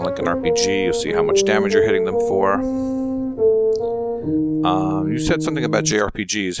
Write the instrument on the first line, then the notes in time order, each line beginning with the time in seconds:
tuba
0.00 C#4
0.21 C4
0.42 A#3
1.06 G#3
1.28 G3
1.69 A3
2.11 A#3
2.52 C4
3.37 A3
3.79 A#3
4.23 D#3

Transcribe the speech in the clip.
of like an RPG. You'll see how much damage you're hitting them for. Um, you said something about JRPGs.